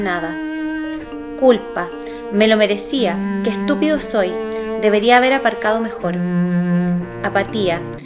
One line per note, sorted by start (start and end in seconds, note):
0.00 1.00 D#4
1.02 2.96 A#3
2.96 3.96 G3
4.01 5.00 A3
5.00 6.00 A#3
6.03 7.00 F3
7.00 7.99 A#2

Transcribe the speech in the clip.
nada. Culpa, me lo merecía, qué estúpido soy, Debería haber aparcado mejor. Apatía.